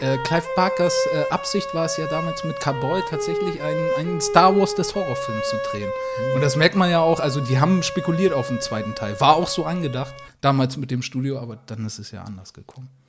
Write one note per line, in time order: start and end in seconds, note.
0.00 0.43 A#4
0.43 1.33 C5
1.36 2.69 C#5
2.69 3.12 A#4
3.12 3.57 G#4
3.58 4.03 C5
4.04 4.93 G#4
4.93 5.80 C#5
5.80 6.70 C5
6.72 10.29 C#5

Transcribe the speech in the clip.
Äh, Clive Barkers äh, Absicht war es ja damals mit Cowboy tatsächlich einen, einen Star Wars des Horrorfilms zu drehen. Mhm. Und das merkt man ja auch, also die haben spekuliert auf den zweiten Teil. War auch so angedacht, damals mit dem Studio, aber dann ist es ja anders gekommen.